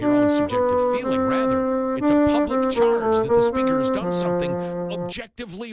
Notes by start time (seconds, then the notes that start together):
0.00 D4
0.49 B3
1.02 C4
2.00 D4
2.48 C4
2.75 A#3
2.99 A3
3.28 A#3
3.51 C4
4.00 F3